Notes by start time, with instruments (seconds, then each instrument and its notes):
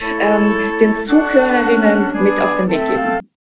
0.00 bassoon A3, clarinet E4, oboe A4, flute C#5
1.06 bassoon D4, clarinet D4, oboe F#4, flute A4
1.63 bassoon C#4
2.12 bassoon B3, oboe G#4, flute D5
2.67 bassoon A3, clarinet C4, oboe A4, flute E5
2.95 flute F5